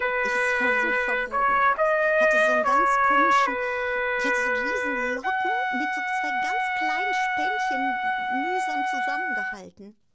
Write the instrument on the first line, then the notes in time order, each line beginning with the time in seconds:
trumpet
0.00 B4
1.31 C#5
1.77 D#5
2.63 C#5
3.46 B4
5.23 F#5